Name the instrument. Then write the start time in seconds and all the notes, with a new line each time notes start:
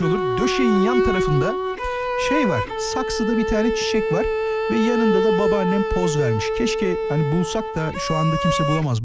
violin
0.00 F#4
1.78 B4
2.69 A4
7.93 C#5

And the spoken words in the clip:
olur. Döşeğin yan tarafında şey var. Saksıda bir tane çiçek var ve yanında da babaannem poz vermiş. Keşke hani bulsak da şu anda kimse bulamaz